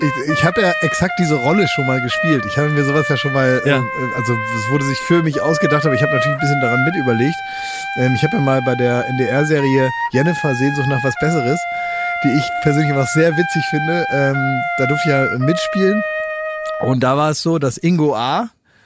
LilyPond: \new Staff \with { instrumentName = "trumpet" } { \time 4/4 \tempo 4 = 113 c''8 d''8 dis''4 f''2 | dis''8 d''2~ d''8 c''4~ | c''2 d''4 dis''4 | f''4 g''2.~ |
g''2 ais''4 gis''4~ | gis''4 f''2.~ | f''4 g''2 f''4~ | f''4 dis''2. | }